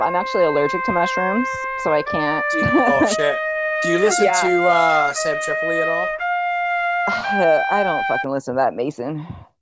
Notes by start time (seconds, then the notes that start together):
0.00 C5
2.05 D5
3.10 D#5
4.10 F5
5.14 D#5
6.19 F5
7.23 G5